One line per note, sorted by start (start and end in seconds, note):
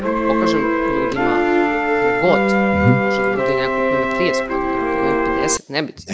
0.00 1.13 A3
0.00 1.14 E4
0.00 0.56 C5
0.00 1.15 C5
0.59 1.13 B4
1.13 2.23 D4
1.13 1.69 F4
1.13 2.25 A4
1.13 3.37 F5
1.69 2.25 A4
2.23 3.34 G3
2.23 4.48 G4
2.23 3.36 B4
3.36 4.77 C4
3.36 4.45 C5
3.36 4.48 E5
4.45 5.57 E4
4.45 5.56 G4
4.45 5.57 C5
4.78 5.57 A#3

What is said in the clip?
pokažem ljudima kome god. Mm -hmm. Može da bude i neko ko ima 30 godina, ko ima i 50, nebitno.